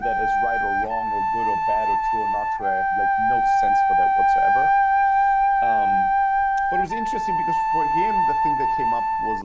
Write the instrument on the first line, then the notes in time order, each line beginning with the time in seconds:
flute
0.00 G5
0.88 A5
2.58 G5
6.88 A5